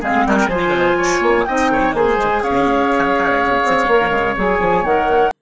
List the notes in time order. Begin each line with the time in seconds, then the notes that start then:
0.00 G#3 C4 G#4 F5
0.25 G3 A#4 G5
0.47 F3 F4 C5 G#5
0.97 C#5
1.22 A#3
1.44 C4 D#4 D#5 G5
1.71 C#5
1.93 A#3 G#4 C5 G#5
2.18 G#3
2.42 C#4 C#5 F5
3.64 C4
3.87 A#3 A#4
4.10 G#3
4.36 F#3 G#4 G#5
4.59 F3
4.84 D#3 A#4 F#5